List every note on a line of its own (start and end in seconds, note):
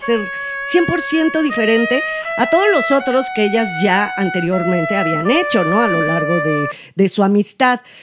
0.01 1.48 C#5
1.48 2.23 D#5
2.24 2.99 E5
2.99 4.49 F#5
4.51 5.24 E5
5.24 6.72 D5